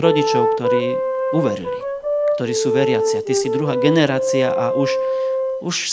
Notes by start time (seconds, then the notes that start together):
0.01 A4
0.61 B4
0.79 C5
1.63 B4
1.80 C#5
2.03 D5
2.45 A4
3.25 G4
3.43 A4
3.63 B4
4.05 C5